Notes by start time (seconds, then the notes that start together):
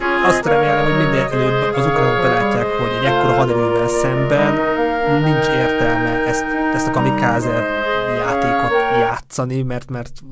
0.00 C#4 F4 G#4 C#5
0.19 C4 D#5
0.42 A#3 A#4 C#5 F5
0.66 G#3
0.85 F#3 D#5
1.29 G#3 G#4 C5
1.72 C#3 C#5 F5
1.93 D#3
2.16 F3
2.38 G3
2.58 G#3 C5 D#5
3.02 A3 F4 F5
3.46 A#3 A#4 D5
4.14 G#3
4.33 G3 D#4 D#5
4.55 D#3
4.75 A#3 F5
5.02 D4
5.19 D#3 D#4 G5
6.52 D#4
6.96 G3 A#5
7.38 G#3 C5 D#5
7.82 G#4
8.23 C#4 C#5 F5
8.68 A#3 A#4 G5